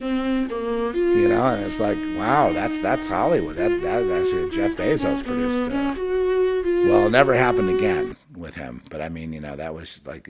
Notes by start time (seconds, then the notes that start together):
0.00 C4
0.50 A#3
0.94 F4
1.45 D#4
3.57 F4
3.78 F#4
4.51 E4
4.78 D#4
4.98 C#4
5.26 B3
5.70 C#4
5.96 F#4
6.63 F4
7.15 F#4